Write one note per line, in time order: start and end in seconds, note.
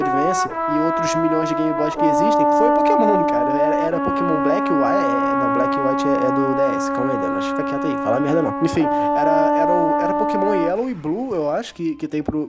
0.00 0.49 F#4
0.50 1.96 E4
1.96 3.91 D4
3.91 8.79 C#4
8.80 10.75 D4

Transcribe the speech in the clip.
Advance e outros milhões de Game Boys que existem, foi Pokémon, cara. Era, era Pokémon Black, White, é, não, Black e White é, é, do DS. Calma aí, Dana. Fica quieto aí. Fala merda não. Enfim, era, era, o, era Pokémon Yellow e Blue, eu acho, que, que tem pro,